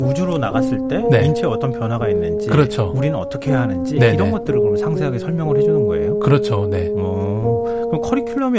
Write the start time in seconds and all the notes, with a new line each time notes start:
0.00 C#4
0.53 C4
1.00 A#3
1.99 G#3
2.95 C#4
3.46 C4
3.97 A#3
4.47 G#3
4.93 F#3
5.45 G#3
7.42 A#3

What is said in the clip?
우주로 나갔을 때 네. 인체에 어떤 변화가 있는지 그렇죠. 우리는 어떻게 해야 하는지 네, 이런 네. 것들을 그러면 상세하게 설명을 해 주는 거예요. 그렇죠. 네. 어, 그럼 커리큘럼이